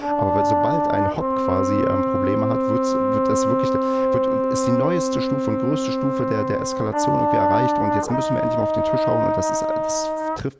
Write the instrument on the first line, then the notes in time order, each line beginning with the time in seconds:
trombone
0.00 D4
1.17 C4
6.91 D4
8.10 D#4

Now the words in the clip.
Aber weil sobald ein Hop quasi ähm, Probleme hat, wird, wird das wirklich, wird, ist die neueste Stufe und größte Stufe der, der Eskalation irgendwie erreicht. Und jetzt müssen wir endlich mal auf den Tisch hauen und das ist, das trifft